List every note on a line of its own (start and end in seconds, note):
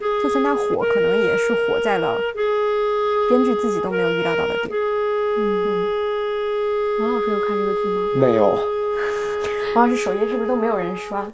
0.00 0.78 G#4
0.78 2.34 A#4
2.34 3.90 G#4
3.90 4.68 A#4
4.68 11.30 G#4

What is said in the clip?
就算它火，可能也是火在了编剧自己都没有预料到的点。嗯嗯，王老师有看这个剧吗？没有，王老师首页是不是都没有人刷？